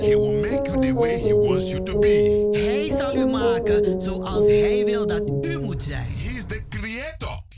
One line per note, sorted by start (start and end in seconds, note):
0.00 0.48 G#3
0.50 0.73 C#4
0.73 0.96 C4
0.96 1.20 A#3
1.22 1.46 G#3
1.47 1.92 F#3
1.92 2.88 G#3
2.89 3.13 C#4
3.15 3.39 C4
3.40 3.62 A#3
3.62 3.84 G#3
3.84 4.32 F#3
4.33 5.26 G#3
5.26 5.74 C#3